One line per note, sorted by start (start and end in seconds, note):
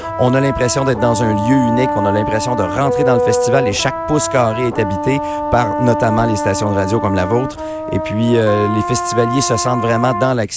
0.00 0.94 E4
0.96 2.81 D4
2.81 3.75 B3
3.78 4.71 E4
4.74 7.55 D4
7.55 8.45 D#4
8.45 10.33 F4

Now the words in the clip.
on a l'impression d'être dans un lieu unique. On a l'impression de rentrer dans le festival et chaque pouce carré est habité par notamment les stations de radio comme la vôtre. Et puis, euh, les festivaliers se sentent vraiment dans